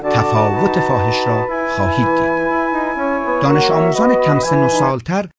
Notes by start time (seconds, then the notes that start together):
0.00 D3 F#4 D5 A5
0.49 D#4 B4
1.47 E4 G#5
2.00 E3
2.49 E4
2.71 D#4
2.95 C#4 C#5
3.24 B3
3.45 A#3 F#4 F#5
3.69 E5
3.92 B3 B4 D#5
4.42 E3 E4 G#5
4.69 D#4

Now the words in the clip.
تفاوت فاحش را خواهید دید. دانش آموزان کم سن و سالتر